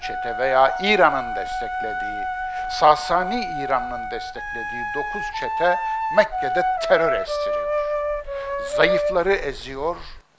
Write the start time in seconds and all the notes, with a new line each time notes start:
0.00 F#5
4.34 G#5
5.32 A5
6.29 F#5
6.77 E5
7.26 D5
8.25 C#5
8.70 D5